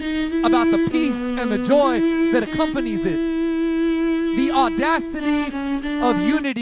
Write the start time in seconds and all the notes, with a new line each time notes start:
0.00 D#4
0.30 E4
0.90 B3
1.82 E4
2.46 D#4
2.74 E4
5.19 D4
5.50 C#4
5.82 D4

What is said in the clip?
about the peace and the joy that accompanies it, the audacity of unity.